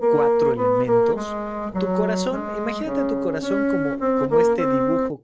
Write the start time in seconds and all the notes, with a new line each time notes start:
0.00 A#3
0.56 B3
0.86 A#3
1.14 G#3
1.73 F#3
2.31 G#3
2.84 C#3
3.41 C#4
4.00 C4
4.29 A#3
4.57 C4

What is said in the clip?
cuatro elementos. Tu corazón, imagínate tu corazón como, como este dibujo